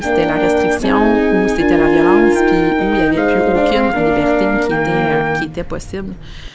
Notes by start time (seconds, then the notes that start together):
0.00 A#3 D4 A#4 G5
0.80 C4 D#4 G#4 G#5
1.58 D4 F4 A#4
2.34 D#4 G5
2.78 D#4
3.15 G#3 C5 F5
3.55 D4
3.73 C4
3.92 A#3 D4 A#4
4.69 D#3 A#3 G5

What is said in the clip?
c'était la restriction, où c'était la violence, puis où il n'y avait plus aucune liberté qui était, euh, qui était possible.